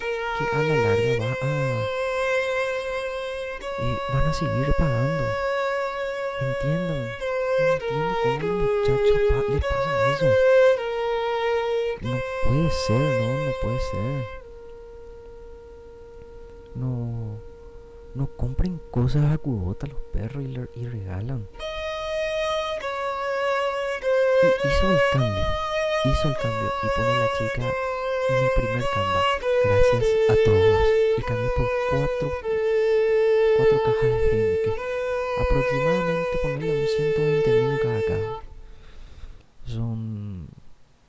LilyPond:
\new Staff \with { instrumentName = "violin" } { \time 4/4 \tempo 4 = 50 ais'4 c''2 cis''4~ | cis''2 c''8 ais'8 gis'4 | cis''8 c''8 ais'4 c''2 | ais'1~ |
ais'2 dis''4 cis''4 | c''8 cis''8 dis''4 cis''4 c''4 | cis''8 b'8 a'4 b'4 a'4~ | a'4 b'4. a'4. | }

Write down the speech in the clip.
que a la larga va a eh, van a seguir pagando. Entiendan, no entiendo cómo a los muchachos les pasa eso. No puede ser, no, no puede ser. No, no compren cosas a cubota los perros y, regalan. Y hizo el cambio. Hizo el cambio y pone la chica mi primer camba. Gracias a todos. Y cambió por cuatro, cuatro cajas de Heineken. Aproximadamente ponerle un 120 mil cada caja. Son